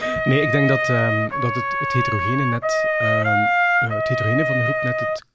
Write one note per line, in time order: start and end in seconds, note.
0.00 1.29 D#5
1.30 2.59 C#5
2.62 3.23 D#5
3.23 3.88 F5
3.89 5.18 D#5